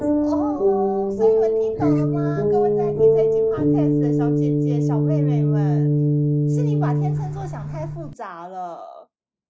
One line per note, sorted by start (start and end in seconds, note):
0.00 0.58 D4
0.58 1.17 G3
1.17 1.77 A3
1.78 2.35 D3
2.35 2.95 G#3
2.97 3.56 A3
3.57 7.13 D3